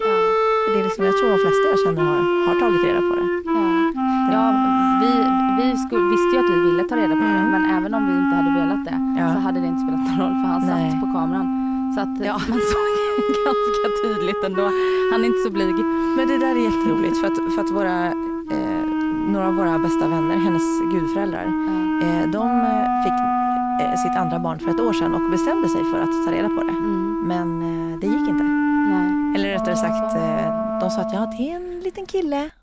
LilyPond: \new Staff \with { instrumentName = "clarinet" } { \time 4/4 \tempo 4 = 61 a'4 g'4 f'4. e'8 | c'2 f'4 dis'4 | cis'4 c'2.~ | c'8. gis'2 fis'4 e'16~ |
e'2~ e'8. dis'4 e'16~ | e'4.~ e'16 dis'4 b4~ b16~ | b4 e'2.~ | e'8 d'4. a2 | }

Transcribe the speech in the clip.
Ja. För det är liksom, jag tror de flesta jag känner har, har tagit reda på det. Ja, Det- ja vi, vi sku, visste ju att vi ville ta reda på det Mm. men även om vi inte hade velat det så hade det inte spelat någon roll för han Nej. satt på kameran. Så att Ja. man såg ganska tydligt ändå. Han är inte så blyg. Men det där är jätteroligt för att, för att våra, eh, några av våra bästa vänner, hennes gudföräldrar, Ja. eh, de fick eh, sitt andra barn för ett år sedan och bestämde sig för att ta reda på det. Mm. Men eh, det gick inte. Nej. Eller rättare sagt, eh, de sa att ja, det är en liten kille.